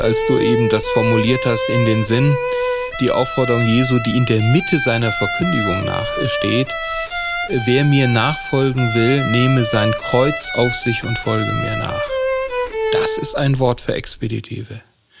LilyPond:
\new Staff \with { instrumentName = "violin" } { \time 4/4 \tempo 4 = 144 a'2 b'4 c''4~ | c''4 b'2 e''4~ | e''2~ e''8 f''8 g''4 | f''4 e''4 d''2 |
e''4 f''4 g''2~ | g''4 f''4 e''4 d''4 | e''4 fis''4 g''8 fis''8 e''4~ | e''8 d''8 c''4 b'8 a'4. | }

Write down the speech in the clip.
als du eben das formuliert hast, in den Sinn die Aufforderung Jesu, die in der Mitte seiner Verkündigung nachsteht. Wer mir nachfolgen will, nehme sein Kreuz auf sich und folge mir nach. Das ist ein Wort für Expeditive.